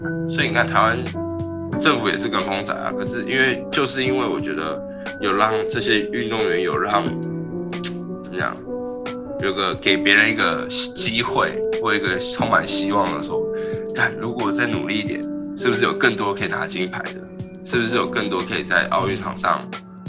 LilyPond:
\new Staff \with { instrumentName = "tuba" } { \time 4/4 \tempo 4 = 104 e2 e'4 d'4 | cis'4 b4 cis'4 d'4 | cis'4 b8 a8 gis4 a4 | e4 f4 fis4 b4 |
cis'4 d'4 b4 fis8 g8 | a4 b8 cis'8 d'4 a4~ | a4 d'2 g4~ | g4 fis2 b4 | }